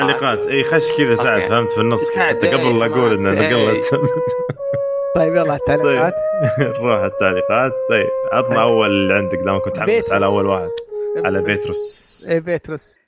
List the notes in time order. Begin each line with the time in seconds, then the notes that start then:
0.00 A#4
0.28 G#4
0.52 A#4
3.48 B4
4.56 C#5
5.58 B4
6.08 D#5
6.59 C#5
6.85 C5
7.11 C#5
7.66 C5
9.86 A#4
10.87 G#4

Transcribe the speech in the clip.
تعليقات إي خش كذا سعد أوكي. فهمت؟ في النص سعد، حتى قبل إيه، لا أقول ان خلاص، إيه. نقلت طيب يلا التعليقات. نروح التعليقات. طيب عطنا طيب. أول اللي عندك دام كنت متحمس. على أول واحد. على بيتروس. إيه بيتروس.